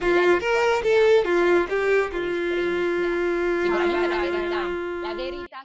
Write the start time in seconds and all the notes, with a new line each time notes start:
0.01 F4
0.40 A#4
0.83 A4
1.24 F4
1.69 G4
2.12 F4